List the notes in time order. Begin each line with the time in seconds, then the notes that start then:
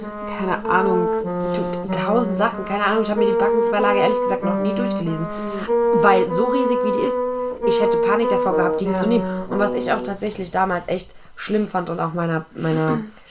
0.00 G#3
0.62 A3
1.23 F3
1.87 F#3
2.50 G#3
3.15 A#3
3.75 B3
4.40 G3
5.04 G#3
5.66 A#3
6.27 B3
7.60 A#3
8.19 B3
8.48 D#3
8.84 F#3
9.46 B2